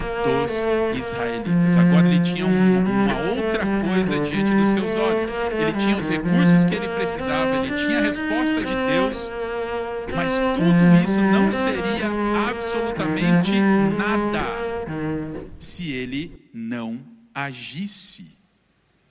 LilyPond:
\new Staff \with { instrumentName = "cello" } { \time 4/4 \tempo 4 = 125 ais4 a4 ais4 f4~ | f4 fis4 g8 ais8 a8 g8 | fis8 d8 g4 a4 ais8 a8 | g8 dis8 f4 ais4 c'4 |
d'4 dis'4 c'4 ais4~ | ais4 c'4 f4 g4 | c'8 ais8 gis4 ais4 dis8 f8 | g4 gis4 ais4 dis4 | }